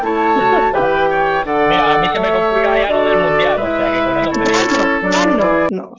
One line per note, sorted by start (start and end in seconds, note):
0.00 0.71 A3
0.00 0.36 E4
0.00 0.73 C#5
0.00 0.73 A5
0.36 0.72 F#4
0.72 1.44 E3
0.72 1.43 G4
0.72 1.09 B4
0.72 1.45 G5
1.10 1.45 C#5
1.44 2.13 D3
1.44 2.51 A4
1.44 2.14 D5
1.44 2.15 F#5
2.13 2.85 A3
2.13 2.86 C#5
2.13 2.86 E5
2.51 2.87 G4
2.86 3.56 D3
2.86 3.60 F#4
2.86 3.56 A4
2.86 3.57 D5
3.56 4.28 G#3
3.56 5.02 E4
3.56 4.27 B4
3.56 4.29 E5
4.30 4.65 A3
4.30 5.37 A4
4.30 5.01 C#5
4.65 5.00 C#4
5.01 5.37 F#3
5.01 5.38 D4
5.01 5.69 D5
5.37 5.69 E3
5.37 5.69 E4
5.37 5.69 G#4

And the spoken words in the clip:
sí, no. Mira, Bueno. a mí se me complica ya lo del mundial, o sea que con eso te digo. Fran no, Fran no, no.